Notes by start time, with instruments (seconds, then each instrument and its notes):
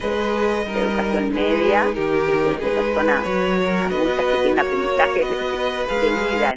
0.00 cello G#3, viola G#4, violin B4 D#5
0.65 cello G3, viola D#4, violin A#4
1.32 cello G#3, violin G#4 B4
1.94 cello D#3, violin G4 A#4
2.58 cello G#3, violin G#4 B4
2.93 violin B4
3.23 cello F#3, viola F#4, violin C#5
3.63 violin A#4
3.89 cello B3, violin B4 D#5
4.56 cello A#3, violin C#5
5.20 cello B3, violin B4 D#5
5.87 cello G#3, viola G#4, violin F5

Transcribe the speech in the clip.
de, educación media, este, de personas adultas que tienen aprendizaje de vida,